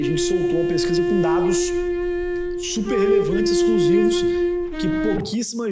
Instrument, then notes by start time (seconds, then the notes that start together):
viola
0.00 F4
2.84 G4
3.31 F4
4.72 D#4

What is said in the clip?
a gente soltou uma pesquisa com dados super relevantes, exclusivos, que pouquíssima